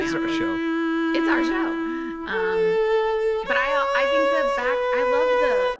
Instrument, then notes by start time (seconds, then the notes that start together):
violin
0.00 E4
2.31 A4
3.46 C#5
4.62 B4